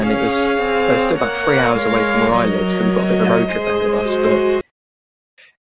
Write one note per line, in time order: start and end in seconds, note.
0.00 0.57 C#4
0.00 1.16 G#4
0.00 3.46 C#5
0.00 1.16 F5
0.57 1.15 C4
1.16 1.73 A#3
1.16 3.46 A#4
1.16 1.73 F#5
1.73 2.31 G#3
1.73 2.31 F5
2.33 3.48 F#3
2.33 4.61 D#5
3.46 4.61 G#3
3.46 4.05 G#4
3.46 4.61 C5
4.05 4.61 F#4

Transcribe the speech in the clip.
And it was well, it's still about three hours away from where I live, so we've got a bit of a road trip ahead of us. But